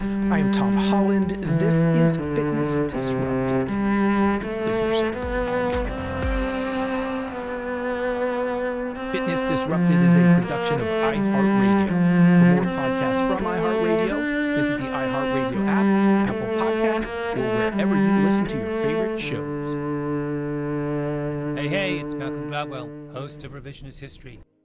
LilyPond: \new Staff \with { instrumentName = "cello" } { \time 4/4 \tempo 4 = 82 g2 e4 d4 | c4 g4 a4 b4 | c'2 b2~ | b16 c'4 f4 ais8 a8 g8.~ |
g16 f4 c'4 a4 d'8.~ | d'16 c'4 g4 a4 ais8 a16~ | a16 g4 a4 d4.~ d16~ | d1 | }